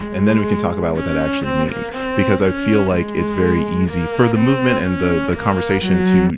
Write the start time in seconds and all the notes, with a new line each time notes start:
0.00 G#3
0.97 C#4
1.44 C4
1.69 A#3
1.93 C4
2.42 C#4
2.90 G#3
3.87 A#3
4.35 C4
4.84 C#4
5.33 A#3
5.82 F#3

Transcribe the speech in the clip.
And then we can talk about what that actually means. Because i feel like it's very easy for the movement and the the conversation to